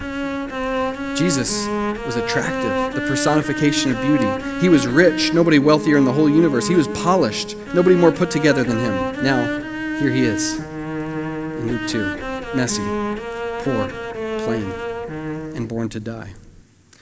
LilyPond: \new Staff \with { instrumentName = "cello" } { \time 4/4 \tempo 4 = 123 cis'4 c'4 cis'4 gis4 | ais4 c'4 d'4 dis'4 | c'4 cis'4 dis'4 gis4~ | gis2.~ gis8. cis'16~ |
cis'8. ais4 c'4 d'4 dis'16~ | dis'4.~ dis'16 dis2~ dis16 | dis'8 d'8 c'8 ais8 gis4 ais4 | c'8 ais8 a4 ais4 dis4 | }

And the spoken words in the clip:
Jesus was attractive, the personification of beauty. He was rich, nobody wealthier in the whole universe. He was polished, nobody more put together than him. Now, here he is in Luke 2 messy, poor, plain, and born to die.